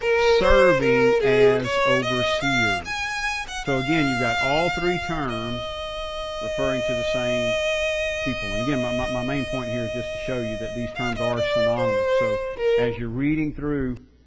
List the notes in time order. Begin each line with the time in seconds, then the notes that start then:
0.01 A#4
0.41 C5
0.79 A#4
1.20 G#4
1.64 C#5
2.02 D#5
2.40 F5
2.85 G#5
3.48 F#5
3.65 F5
5.29 D#5
10.95 F5
11.15 D#5
11.36 D5
11.76 C5
12.56 A#4